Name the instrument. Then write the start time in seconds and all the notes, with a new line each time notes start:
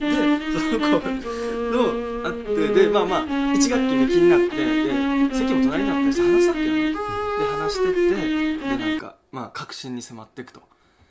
viola
0.00 D4
0.40 D#4
0.79 D4
1.00 C4
1.24 A#3
2.45 G#3
3.08 D#4
3.27 C#4
3.69 C4
4.08 F4
4.51 D#4
4.88 C#4
5.29 C4
5.73 C#4
6.15 F4
6.53 D#4
6.94 G#4
7.75 F#4
7.94 F4
8.16 D#4
8.61 C#4
8.79 D#4